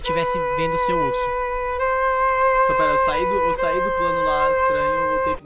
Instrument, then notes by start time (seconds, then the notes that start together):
flute
0.04 B4
1.79 C5
3.11 B4
3.57 C5